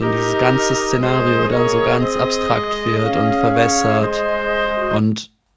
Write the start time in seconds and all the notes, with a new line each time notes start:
0.00 D#4 G4 A#4 D#5
0.99 G#3 G#4 C5
1.50 A#3 C#5
1.99 C4 D#5
2.50 G#3
3.02 C#4 F5
3.53 C#5
4.00 G#3 C5 D#5
4.77 F#4